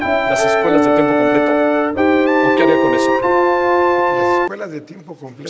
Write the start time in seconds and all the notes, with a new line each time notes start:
0.00 C#4 E4 E5 G5
0.38 A4
0.62 D4 D5 F#5
1.94 D#4 G4 C5 G5
2.26 A5
2.55 E4 A#5
3.22 F4 A5